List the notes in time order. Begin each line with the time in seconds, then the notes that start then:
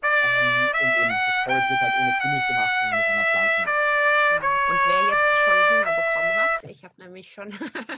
0.03 D5
0.73 E5
1.09 F#5
1.48 G5
2.20 F#5
2.92 E5
3.66 D5
4.41 C#5
5.11 D5
5.85 E5